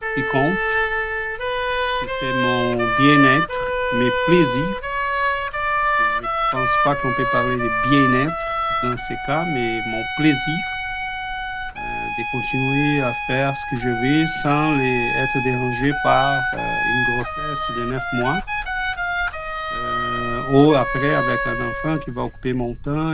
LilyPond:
\new Staff \with { instrumentName = "oboe" } { \time 4/4 \tempo 4 = 87 a'2 b'4 c''4 | d''4 b'2 cis''4 | d''4 e''8 d''8 cis''4 d''4 | e''4 fis''2.~ |
fis''4 gis''2. | fis''4 gis''2 fis''4 | gis''4 dis''4 f''8 fis''16 gis''16 fis''8 f''8 | dis''2 cis''2 | }